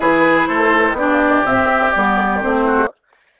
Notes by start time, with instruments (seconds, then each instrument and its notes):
0.00 bassoon E3, clarinet E4, oboe G#4, flute B4
0.46 bassoon A3, oboe A4, flute C5
0.93 bassoon B3, clarinet D4, oboe G4, flute D5
1.45 bassoon C4, clarinet C4, flute E5
1.90 bassoon G3, clarinet B3, flute D5
2.40 bassoon A3, clarinet C4, flute C5
2.66 oboe F#4